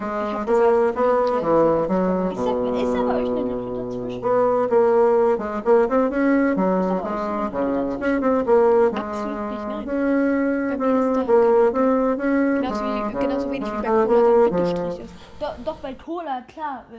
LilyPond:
\new Staff \with { instrumentName = "bassoon" } { \time 4/4 \tempo 4 = 128 gis4 ais4 b4 e4 | fis4 b,2.~ | b,4 b4 ais4. gis8 | ais8 c'8 cis'4 fis4 gis4 |
cis4 cis'8 c'8 ais4 gis4~ | gis4 cis'2 c'4 | ais4 c'4 cis'4 gis4 | cis4 gis8 a8 ais4 f4 | }